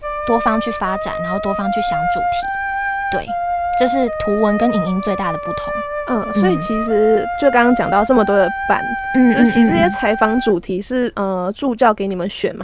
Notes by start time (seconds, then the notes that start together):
0.01 D5
0.83 D#5
1.61 F5
2.41 G5
3.26 F5
4.06 D#5
4.86 D5
6.48 D#5
6.87 F5
8.09 G5